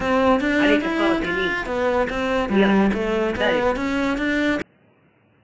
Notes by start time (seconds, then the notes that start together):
0.00 C4
0.40 D4
0.80 E4
1.25 F4
1.66 B3
2.09 C4
2.49 G3
2.93 A3
3.35 B3
3.76 C#4
4.17 D4